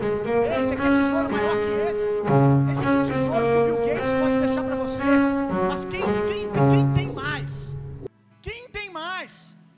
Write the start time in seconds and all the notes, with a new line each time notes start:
0.00 G#3
0.25 A#3
0.51 C4
0.78 C#4
1.30 G#3
2.28 C#3
2.82 C#4
3.09 C4
3.32 A#3
3.98 C4
4.99 C#4
5.49 F#3
6.04 G#3
6.55 C#3